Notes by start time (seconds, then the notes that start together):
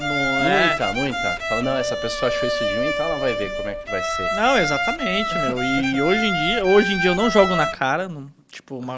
0.00 F5
0.52 E5
0.81 F5
0.94 G5
1.11 F5
1.39 E5
1.63 D5
3.86 E5
4.42 F5
4.98 E5
5.56 F5
5.82 G5
5.93 F5
6.64 G5
7.18 E5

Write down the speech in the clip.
Não é? Muita, muita. Fala, não, essa pessoa achou isso de mim, então ela vai ver como é que vai ser. Não, exatamente, meu. E hoje em dia, hoje em dia eu não jogo na cara, não- tipo, uma,